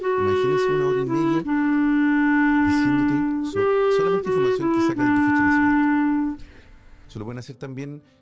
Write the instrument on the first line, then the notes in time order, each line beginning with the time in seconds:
clarinet
0.00 F#4
1.06 E4
1.44 D4
3.53 G4
4.23 F#4
4.58 E4
4.94 D4